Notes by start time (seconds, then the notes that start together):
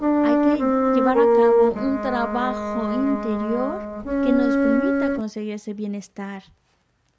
0.00 D4
0.58 C4
1.13 A#3
1.74 G#3
4.03 C#4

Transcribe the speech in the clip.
hay que llevar a cabo un trabajo interior que nos permita conseguir ese bienestar.